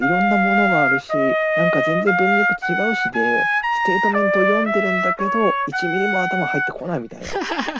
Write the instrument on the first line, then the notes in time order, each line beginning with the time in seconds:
trumpet
0.00 F5
1.09 D#5
2.05 F5
2.61 F#5
3.12 G#5
3.62 A#5
4.13 D5
4.65 E5
5.17 C#5
5.72 F#5